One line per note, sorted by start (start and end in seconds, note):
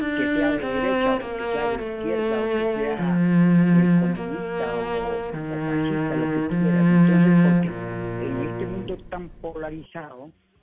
0.00 0.59 D4
0.61 1.20 C4
1.20 1.79 A#3
1.79 2.97 A3
2.98 4.16 F3
4.16 5.33 A#3
5.33 6.50 D#3
6.50 7.67 F3
7.68 8.86 A#2